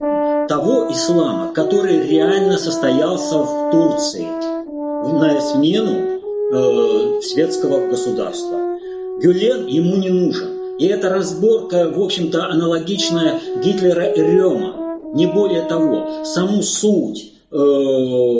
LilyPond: \new Staff \with { instrumentName = "horn" } { \time 4/4 \tempo 4 = 116 d'4 e'2 fis'4 | g'4 e'4 d'2 | e'4 d'2 fis'4 | gis'2 fis'2 |
f'4 fis'2.~ | fis'1~ | fis'4 e'4 fis'4 gis'4 | fis'8 e'8 dis'2. | }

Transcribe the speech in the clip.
того ислама, который реально состоялся в Турции на смену э, светского государства. Гюлен ему не нужен. И эта разборка, в общем-то, аналогичная Гитлера и Рема. Не более того, саму суть э,